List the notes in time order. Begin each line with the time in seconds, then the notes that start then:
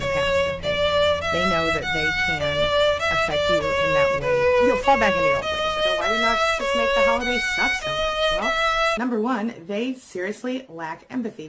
0.00 C#5
0.62 D5
1.21 E5
1.81 F#5
2.40 D5
2.99 E5
3.31 D5
3.60 C#5
4.21 B4
4.83 C#5
5.41 D#5
6.01 E5
6.59 C#5
7.20 F#5
7.81 D#5
8.41 E5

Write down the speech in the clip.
the past. Okay, they know that they can affect you in that way. You'll fall back into your old ways. So why do narcissists make the holidays suck so much? Well, number one, they seriously lack empathy.